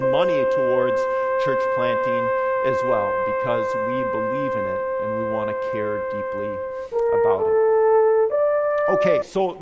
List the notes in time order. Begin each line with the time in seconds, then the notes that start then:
0.00 C5
6.91 A#4
7.38 A4
8.30 D5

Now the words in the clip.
money towards church planting as well, because we believe in it and we want to care deeply about it. Okay, so